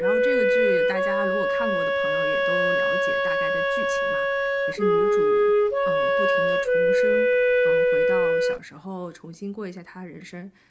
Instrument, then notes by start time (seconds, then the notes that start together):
clarinet
0.00 B4
0.94 C#5
4.77 G#4
5.71 C#5
6.65 B4